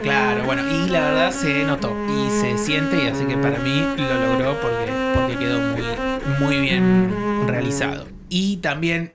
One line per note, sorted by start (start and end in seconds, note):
0.00 0.44 G#3
0.45 0.88 C#4
0.88 1.33 C4
1.34 1.78 C#4
1.78 2.67 G#3
2.68 3.11 C#4
3.11 3.55 C#3
3.56 3.98 C#4
3.98 4.42 C4
4.45 4.87 A#3
4.87 5.31 C4
5.33 5.77 C#4
5.79 5.97 A#3
5.97 6.19 C4
6.23 6.67 C#4
6.69 7.09 F#3
7.09 7.53 G#3
7.53 7.97 C#3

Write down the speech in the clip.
claro. Bueno, y la verdad se notó y se siente, y así que para mí lo logró porque, porque quedó muy, muy bien realizado. Y también,